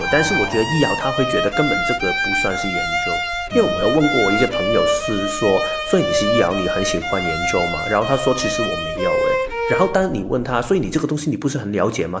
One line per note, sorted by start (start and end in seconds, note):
0.00 0.50 G5
0.51 1.00 A#5
1.00 1.50 D#5
1.52 1.99 F5
1.99 2.49 G5
2.49 3.49 F5
3.50 4.00 D#5
4.00 4.50 F5
4.51 5.00 D5
5.00 5.99 D#5
5.99 6.49 D5
6.50 7.00 D#5
7.01 8.00 F5
8.00 8.97 D#5
8.97 9.47 C5
9.50 10.00 A#4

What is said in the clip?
哦、但是我觉得易遥他会觉得根本这个不算是研究，因为我有问过我一些朋友是说，所以你是易遥，你很喜欢研究吗？然后他说，其实我没有诶。然后当你问他，所以你这个东西你不是很了解吗？